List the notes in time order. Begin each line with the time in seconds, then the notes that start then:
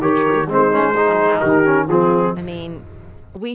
0.00 D#3 G4 A#4 C#5
0.46 G#3 C4 D#4
0.52 C5
0.71 C#4
0.92 D#4 G#4
1.39 D#3 G4 A#4
1.64 C#4
1.87 F3 C4 F4 G#4